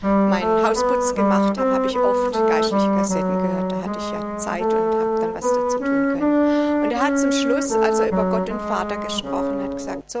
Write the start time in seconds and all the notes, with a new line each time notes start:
0.02 G3
0.40 A3
0.74 B3
1.15 G3
1.56 C4
1.92 B3
2.31 A3
2.70 G3
3.08 F#3
3.84 G#3
4.58 A3
5.41 B3
5.79 C#4
6.18 D4
6.94 C#4
7.69 A3
8.10 F#3
8.47 G#3
9.22 C#3